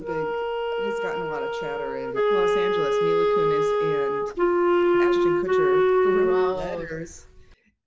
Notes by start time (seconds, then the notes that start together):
0.00 A#4
2.13 G#4
4.36 F4
5.44 F#4